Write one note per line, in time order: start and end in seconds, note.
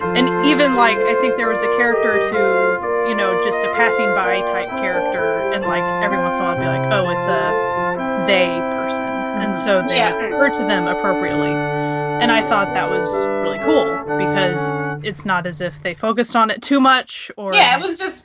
0.00 0.71 F3
0.00 1.88 F4
0.00 0.69 A4
0.00 1.40 C5
0.70 0.93 G3
0.70 0.94 A#4
0.93 1.40 A3
0.93 1.42 C5
1.41 1.86 A#3
1.41 2.33 A#4
1.41 1.88 D5
1.86 2.10 A3
1.86 2.32 G4
1.86 2.32 D#5
2.11 2.31 G3
2.31 2.78 A3
2.31 4.66 F4
2.31 2.80 C5
2.31 2.79 F5
2.81 3.74 A#3
2.81 3.75 A#4
2.81 3.51 D5
3.51 3.73 D#5
3.73 4.21 A3
3.73 4.23 C5
3.73 4.20 F5
4.22 4.69 A#3
4.22 4.69 D5
4.22 5.61 G5
4.68 4.92 C4
4.68 4.92 E4
4.68 9.83 C5
4.92 5.15 A#3
4.92 5.14 D4
5.14 5.38 A3
5.14 5.61 E4
5.38 5.62 G3
5.61 6.07 F3
5.61 6.56 F4
5.61 6.08 A5
6.07 6.54 C4
6.07 7.03 G5
6.56 7.01 C3
6.56 7.03 E4
7.01 7.25 F3
7.01 7.95 F4
7.01 7.97 A5
7.26 7.46 G3
7.46 7.70 A3
7.75 7.97 F3
7.95 9.82 C4
7.95 10.29 E4
7.95 10.30 G5
9.82 10.29 C#4
9.82 12.64 A4
10.29 13.57 D4
10.29 11.25 D4
10.29 13.11 F#5
11.27 12.18 D3
12.18 12.42 D4
12.43 12.67 C#4
12.66 12.87 B3
12.66 13.59 B4
12.87 13.10 A3
13.10 13.57 G3
13.10 14.05 E5
13.59 14.05 A3
13.59 14.06 C#4
13.59 15.03 A4
14.05 14.99 D3
14.05 14.51 D4
14.05 15.01 F#5
14.51 14.98 C#4